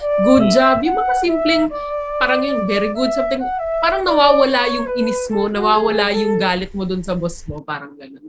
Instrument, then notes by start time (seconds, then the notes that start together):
flute
0.00 D5
0.39 E5
0.83 F#5
1.26 E5
1.69 D5
2.94 E5
3.38 F#5
3.58 E5
4.05 D5
4.45 C#5
4.86 B4
5.29 A4
5.51 F#4
5.72 G#4
6.12 A4